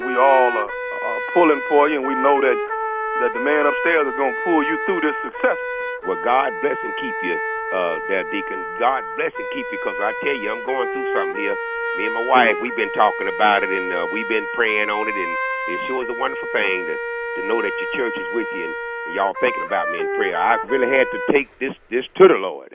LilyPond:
\new Staff \with { instrumentName = "trumpet" } { \time 4/4 \tempo 4 = 90 fis'4 b'2 a'8 gis'8 | a'4 b'4 a'2 | b'4 a'2.~ | a'2 b'2 |
g'4 ais'4. gis'8 ais'4~ | ais'2 c''2 | ais'1~ | ais'4 c''8 d''8 g'8 a'8 b'4 | }